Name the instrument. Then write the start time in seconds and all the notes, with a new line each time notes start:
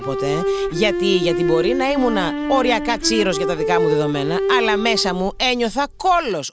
viola
0.00 G4
0.72 F4
1.87 D4
3.01 E4
3.30 G4
3.56 A4
4.12 G4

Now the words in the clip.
ποτέ. Γιατί, γιατί μπορεί να ήμουν οριακά τσίρος για τα δικά μου δεδομένα, αλλά μέσα μου ένιωθα κόλος.